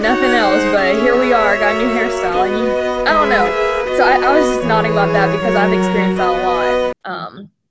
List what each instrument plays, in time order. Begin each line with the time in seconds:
0.00 cello D#4, viola F#4, violin C#5 F#5
0.38 viola G#4, violin C5
0.75 cello C#4, violin C#5 E5
1.16 cello B3
1.55 cello A#3, viola F#4
2.32 cello B3, violin B4 D#5
3.05 cello G#3, violin E5
3.12 viola G#4
3.48 cello A#3
3.85 cello B3, viola F#4, violin D#5
4.60 cello E3, viola G#4, violin C#5
5.40 cello F#3, viola F#4, violin A#4
6.16 cello B3, violin B4 D#5